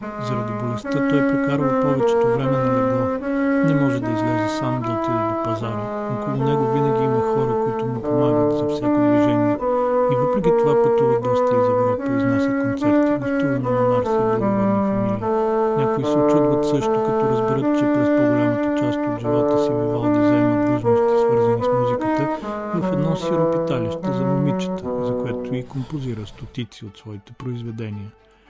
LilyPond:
\new Staff \with { instrumentName = "bassoon" } { \time 4/4 \tempo 4 = 75 gis4 cis'4 c'8 ais8 c'4 | cis'4 dis'4 e'4 gis4 | a2 d4 d'4 | b4 ais4 b4 cis'4 |
d'8 cis'8 b8 a8 g4 a4 | d4 a4 d'2 | d4 d'4 ais4 b8 dis'8 | gis8 fis8 e4 fis4 b,4 | }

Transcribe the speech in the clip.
Заради болестта той прекарва повечето време на легло. Не може да излезе сам да отиде до пазара. Около него винаги има хора, които му помагат за всяко движение. И въпреки това пътува доста из Европа, изнася концерти, гостува на монарси и благородни фамилии. Някои се очудват също, като разберат, че през по-голямата част от живота си Вивалди заема длъжности, свързани с музиката, в едно сиропиталище за момичета, за което и композира стотици от своите произведения.